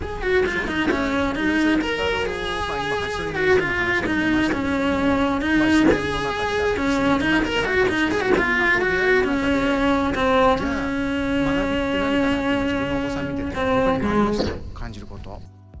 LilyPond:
\new Staff \with { instrumentName = "cello" } { \time 4/4 \tempo 4 = 133 gis'8 fis'8 f'8 dis'8 cis'4 dis'4 | ais'4 gis'2~ gis'8 fis'8 | f'4 dis'4 cis'2 | dis'4 gis'2 cis'4 |
dis'8 ais'8 fis'8 dis'8 gis'16 fis'16 f'4 fis'8~ | fis'8 cis'2 c'4 cis'8~ | cis'1~ | cis'2 c'4 gis4 | }